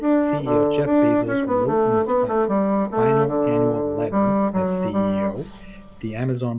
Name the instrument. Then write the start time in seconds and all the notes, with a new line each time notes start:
bassoon
0.00 D4
0.45 D3
0.85 D4
1.26 C#4
1.46 B3
1.66 A3
2.05 B3
2.27 A3
2.47 G3
2.91 A3
3.27 D3
4.11 G3
4.52 F#3
4.92 G3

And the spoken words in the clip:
CEO Jeff Bezos wrote in his fi- final annual letter as CEO the Amazon